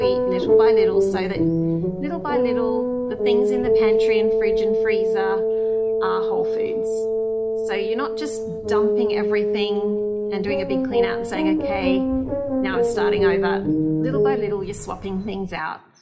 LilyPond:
\new Staff \with { instrumentName = "tuba" } { \time 4/4 \tempo 4 = 132 b4 a4 g8 fis8 e4 | fis4 b2 gis4 | a1~ | a1~ |
a2. gis4~ | gis2. cis'8 c'8 | ais4 dis'8 cis'8 c'4 cis'8 c'8 | ais8 gis8 g4 dis4 gis4 | }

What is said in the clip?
eat little by little so that little by little the things in the pantry and fridge and freezer are whole foods. So you're not just dumping everything and doing a big clean out and saying, okay, now I'm starting over. Little by little, you're swapping things out,